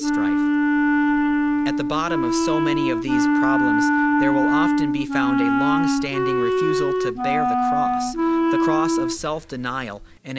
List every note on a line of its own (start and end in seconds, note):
0.00 2.03 D4
2.04 3.04 E4
3.04 5.06 D4
5.06 6.08 C#4
6.11 7.12 F#4
7.13 8.14 B3
8.14 9.15 E4